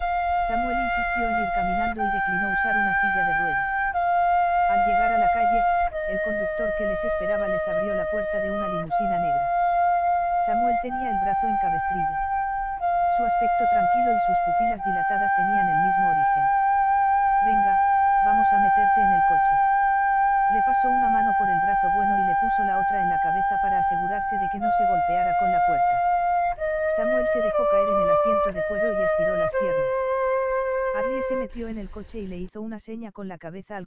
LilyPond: \new Staff \with { instrumentName = "flute" } { \time 4/4 \tempo 4 = 61 f''2 g''2 | f''2 dis''2~ | dis''4 f''2 g''4~ | g''4 f''2 g''4~ |
g''1~ | g''1~ | g''4 f''2 dis''4 | d''4 dis''4 c''2 | }